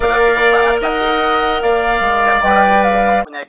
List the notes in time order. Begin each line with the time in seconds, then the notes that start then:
0.00 A#3 A#4 D5 F5
0.81 D#4 D#5 F#5
1.61 A#3 D5 F5
2.00 G#3
2.42 G3 B4 G5
2.83 F5